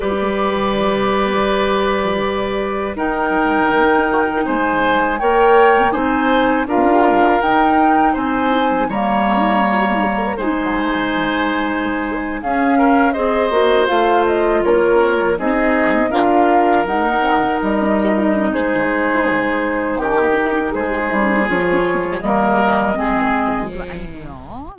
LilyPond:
<<
  \new Staff \with { instrumentName = "flute" } { \time 4/4 \tempo 4 = 81 d''1 | g''2 gis''4 g''4 | gis''4 f''4 g''4 gis''4 | ais''2 gis''2~ |
gis''8. f''4 dis''4 f''8 dis''8 cis''16~ | cis''8. dis''4 f''4 fis''4 dis''16~ | dis''4 c''2 ais'4 | c''4 cis''4 dis''2 | }
  \new Staff \with { instrumentName = "oboe" } { \time 4/4 b'1 | ais'2 c''4 cis''4 | c''4 ais'2 c''4 | cis''2 c''2~ |
c''8. gis'8 ais'8 c''2 ais'16~ | ais'8. gis'4 ais'2~ ais'16~ | ais'4 gis'2 g'4 | gis'2 ais'4 gis'4 | }
  \new Staff \with { instrumentName = "clarinet" } { \time 4/4 g'1 | dis'2. ais'4 | dis'4 f'4 dis'2 | ais2 dis'2~ |
dis'8. cis'4 gis'8 fis'8 f'4~ f'16~ | f'8. dis'4 f'4 dis'4~ dis'16~ | dis'1~ | dis'4 f'4 ais4 c'4 | }
  \new Staff \with { instrumentName = "bassoon" } { \time 4/4 g1 | dis'4 dis4 gis4 ais4 | c'4 d'4 dis'4 c'4 | g2 gis2~ |
gis8. cis'4 c'8 ais8 a4 ais16~ | ais8. c'4 d'4 dis'4 g16~ | g4 gis2 dis4 | gis8 g8 f4 g4 gis4 | }
>>